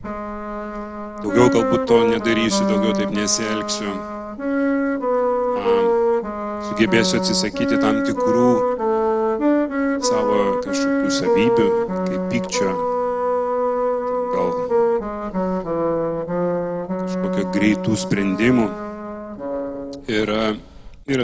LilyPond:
\new Staff \with { instrumentName = "bassoon" } { \time 4/4 \tempo 4 = 96 gis2 cis'8 c'8 ais8 gis8 | g4 gis2 cis'4 | b4 ais4 gis4 fis4 | cis'4 b4 a4 d'8 cis'8 |
b4 cis'4 ais4 fis4 | b2.~ b8 ais8 | gis8 fis8 e4 f4 fis4~ | fis4 gis2 cis4 | }